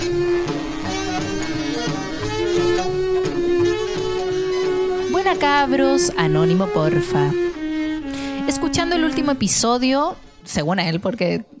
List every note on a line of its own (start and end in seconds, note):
0.00 0.47 F4
0.53 2.37 D#4
2.37 2.82 F4
2.82 3.29 F#4
3.32 3.77 F4
3.77 5.64 F#4
5.64 6.11 F4
6.12 6.59 F#4
6.61 6.82 G#4
6.82 7.05 F4
7.05 7.29 F#4
7.29 7.52 F4
7.54 8.01 D#4
8.01 8.92 C#4
8.92 9.39 C4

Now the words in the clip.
Cabros, anónimo porfa. Escuchando el último episodio, según él, porque